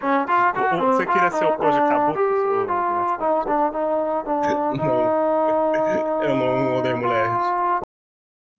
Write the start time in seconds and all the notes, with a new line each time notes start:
0.01 C#4
0.27 F4
0.55 F#4
0.78 C4
1.07 F4
1.32 D#4
1.61 D4
2.14 G4
2.68 F4
3.19 D#4
3.47 D4
3.72 D#4
4.25 D4
4.77 D#4
7.03 F4